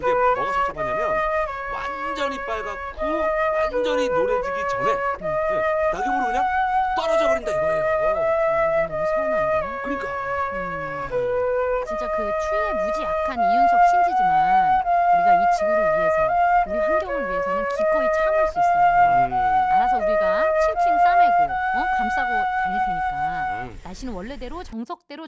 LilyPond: \new Staff \with { instrumentName = "flute" } { \time 4/4 \tempo 4 = 81 b'8 cis''8 dis''4 cis''2 | dis''4 b'4 cis''4 dis''4 | fis''4. e''8 dis''4 e''4 | dis''4 cis''2 b'4 |
dis''2 f''4 fis''4 | f''4 dis''4 f''8 dis''8 cis''4 | dis''4 f''4 fis''4 dis''4 | f''4 fis''2. | }